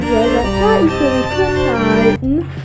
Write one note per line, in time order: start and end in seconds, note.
0.00 0.24 A#3
0.00 0.43 D4
0.00 0.20 A#4
0.00 0.87 A#5
0.20 0.43 A3
0.20 0.42 C5
0.43 0.87 G3
0.43 1.30 G4
0.43 0.87 D5
0.87 1.32 C4
0.87 1.30 D#5
0.87 1.74 A5
1.30 1.76 D4
1.30 1.75 F#4
1.30 1.51 D5
1.55 1.76 C5
1.74 2.16 G3
1.74 2.16 D4
1.74 2.16 A#4
1.74 2.16 G5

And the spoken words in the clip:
gesagt, ja, ich will mich kürzer halten,